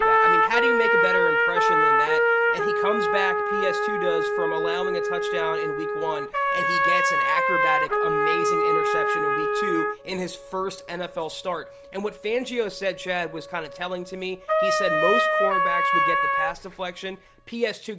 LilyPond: \new Staff \with { instrumentName = "trumpet" } { \time 4/4 \tempo 4 = 116 a'4 ais'2 a'4 | ais'4 gis'2.~ | gis'1~ | gis'16 cis''2 c''4 gis'8.~ |
gis'2.~ gis'16 cis''8.~ | cis''1~ | cis''1 | dis''2 cis''2 | }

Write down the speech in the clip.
bat. I mean, how do you make a better impression than that? And he comes back, PS2 does, from allowing a touchdown in week one, and he gets an acrobatic, amazing interception in week two in his first NFL start. And what Fangio said, Chad, was kind of telling to me. He said most cornerbacks would get the pass deflection. PS2